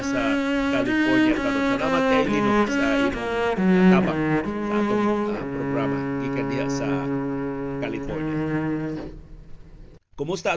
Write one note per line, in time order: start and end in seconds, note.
0.00 0.86 C#4
0.86 1.31 D#4
1.36 1.79 C#4
1.79 2.24 C4
2.27 2.67 G#3
2.67 3.12 C#4
3.13 3.57 A#3
3.57 4.01 F#3
4.06 4.44 D#3
4.44 5.34 G#3
5.39 8.07 C#3
8.07 8.97 D#3